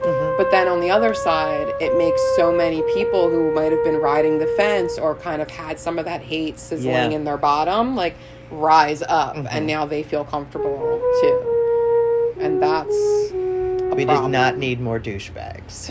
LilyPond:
\new Staff \with { instrumentName = "horn" } { \time 4/4 \tempo 4 = 131 c''2 cis''2 | c''2 ais'2~ | ais'2. c''4~ | c''1~ |
c''1~ | c''2. gis'8 ais'8 | b'4 ais'2 fis'4 | gis'4 fis'2. | }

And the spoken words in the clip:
Mm-hmm. But then on the other side, it makes so many people who might have been riding the fence or kind of had some of that hate sizzling Yeah. in their bottom, like, rise up. Mhm. And now they feel comfortable too. And that's. We problem. did not need more douchebags.